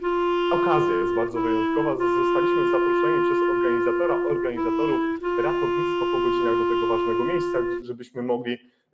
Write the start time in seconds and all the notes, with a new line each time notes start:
0.00 F4
1.31 E4
1.96 F4
4.52 E4
5.20 F4